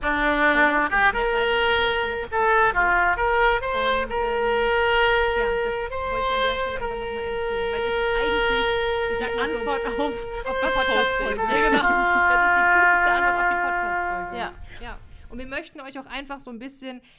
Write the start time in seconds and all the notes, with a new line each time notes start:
0.01 D4
0.90 G4
1.13 A#4
2.31 A4
2.74 F4
3.16 A#4
3.61 C5
4.09 A#4
5.90 C5
6.80 A#4
10.44 C5
11.37 A4
11.81 F4